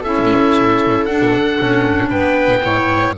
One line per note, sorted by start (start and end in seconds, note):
0.00 1.06 C#4
0.00 1.08 E4
0.00 2.07 A4
0.00 1.05 E5
1.05 1.58 D4
1.05 2.62 D4
1.05 2.08 F#5
1.60 2.12 C#4
2.09 3.13 B3
2.09 2.61 B4
2.09 3.13 G5
2.62 3.13 E4
2.62 3.13 C#5